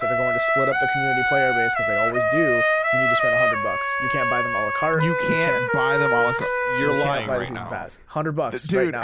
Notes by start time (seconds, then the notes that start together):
0.00 E5
0.71 F#5
1.75 E5
2.13 D#5
2.84 E5
3.19 D#5
3.53 C#5
4.98 B4
5.68 A#4
6.40 B4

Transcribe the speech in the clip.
that are going to split up the community player base because they always do, you need to spend 100 bucks. You can't buy them a la carte. you can't buy them a la carte. You're you can't lying buy the right now. pass. 100 bucks Dude, right now.